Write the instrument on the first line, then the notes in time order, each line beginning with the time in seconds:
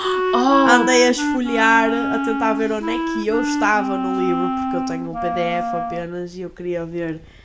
clarinet
0.00 F#4
0.46 E4
1.15 D4
1.42 C#4
2.78 E4
3.27 D4
3.71 C4
5.10 A#3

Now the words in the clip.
Oh, andei a esfolhear, a tentar ver onde é que eu estava no livro, porque eu tenho um PDF apenas e eu queria ver